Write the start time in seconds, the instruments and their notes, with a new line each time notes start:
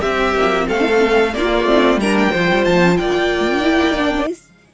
0.00 viola C4, cello C4, violin G4 E5
0.33 cello A#3
0.67 cello A3, violin A4 F5
1.33 cello A#3, viola A#3, violin F4 D5
1.64 cello A3, viola C4
1.96 cello G3, viola D4, violin A#4 A#5
2.18 violin G5
2.31 cello F3, viola F4, violin C5
2.50 cello G3
2.64 cello F3, violin A5
2.97 cello A#3, violin D5 G5
3.62 viola E4
3.96 viola D4